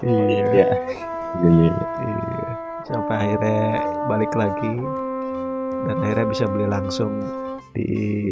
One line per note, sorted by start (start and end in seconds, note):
0.00 0.95 B3
0.96 2.87 E4
2.87 4.77 D4
4.78 7.61 C4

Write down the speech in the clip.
Iya. Iya iya. iya. Iya. Sampai akhirnya balik lagi dan akhirnya bisa beli langsung di